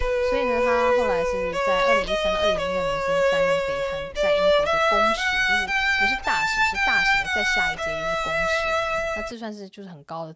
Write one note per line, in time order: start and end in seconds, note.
0.00 1.52 B4
1.52 2.04 C#5
2.07 2.57 D#5
2.57 4.12 C#5
4.15 4.65 D5
4.65 5.17 E5
5.17 5.67 F#5
5.67 6.19 G5
6.24 6.74 A5
6.74 7.24 G5
7.24 7.76 F#5
7.77 9.32 E5